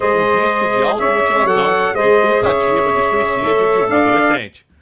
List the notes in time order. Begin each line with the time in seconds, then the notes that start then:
0.00 G#3 G#4 C5 D#5
0.98 C#4 C#5 E5
1.44 F#3 A4 F#5
1.93 G#3 G#4 C5 D#5
2.42 C#4 C#5 E5
3.40 A3 A4
3.88 D4 D5 F5